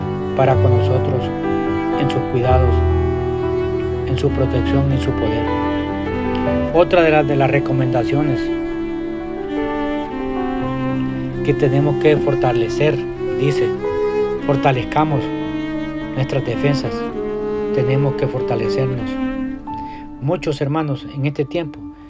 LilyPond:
\new Staff \with { instrumentName = "viola" } { \time 4/4 \tempo 4 = 98 fis'2 e'2 | fis'2. cis'4 | d'2 b4 e'4~ | e'2.~ e'8 d'8~ |
d'8 c'2 f'4.~ | f'4. fis'4 gis'4 cis'8 | dis'2. c'8 ais8 | gis2 g4 c'4 | }